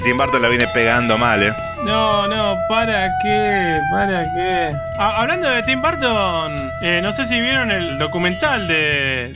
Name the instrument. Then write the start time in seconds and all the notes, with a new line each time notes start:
flute
0.00 B4
0.58 E5
1.76 D5
2.37 E5
2.94 F#5
3.51 G5
4.11 F#5
4.71 E5